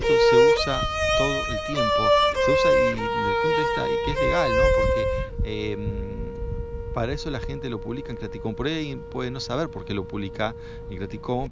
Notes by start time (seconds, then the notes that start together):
0.02 A#4
0.56 D#5
1.75 D5
2.34 C5
2.97 A#4
4.14 C5
5.29 A#4